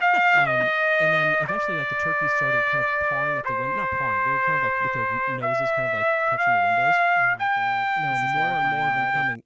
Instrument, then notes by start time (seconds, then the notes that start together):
trumpet
0.00 F5
0.46 D#5
1.47 D5
3.44 C5
5.41 E5
6.37 F5
7.39 G5